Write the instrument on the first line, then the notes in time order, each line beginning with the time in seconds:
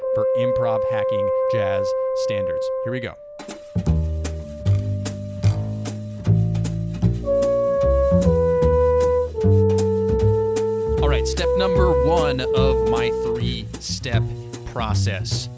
horn
0.00 C5
3.10 D5
7.23 C#5
8.23 B4
9.34 A4
11.39 B4
12.39 A4